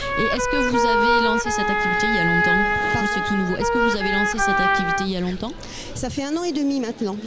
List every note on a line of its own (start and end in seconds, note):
0.00 0.36 C#5
0.36 0.72 B4
0.72 1.44 A#4
1.44 3.59 G#4
3.59 3.95 A#4
3.99 4.35 G#4
4.36 5.09 G4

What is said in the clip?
Et est-ce que vous avez lancé cette activité il y a longtemps c'est tout nouveau Est-ce que vous avez lancé cette activité il y a longtemps Ça fait un an et demi maintenant.